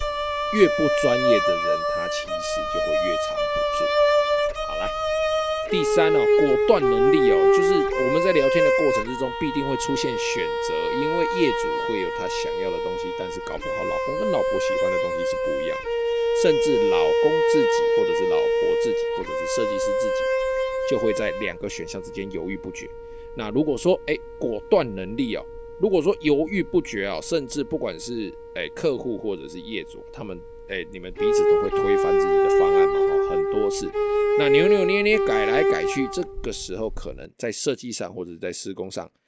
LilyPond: \new Staff \with { instrumentName = "violin" } { \time 4/4 \tempo 4 = 53 d''2 dis''4 d''4 | dis''4 gis'4 g'4 c''4 | ais'1 | c''2 ais'2~ |
ais'4 c''2 ais'4~ | ais'1~ | ais'2.~ ais'8 gis'8 | g'2 gis'4 g'4 | }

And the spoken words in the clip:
越不专业的人，他其实就会越藏不住。好，好来。第三哦，果断能力哦，就是我们在聊天的过程之中，必定会出现选择，因为业主会有他想要的东西，但是搞不好老公跟老婆喜欢的东西是不一样的，甚至老公自己，或者是老婆自己，或者是设计师自己，就会在两个选项之间犹豫不决。那如果说哎，果断能力哦，如果说犹豫不决啊，甚至不管是哎客户或者是业主，他们。哎，你们彼此都会推翻自己的方案嘛？哈，很多次，那扭扭捏捏改来改去，这个时候可能在设计上或者在施工上，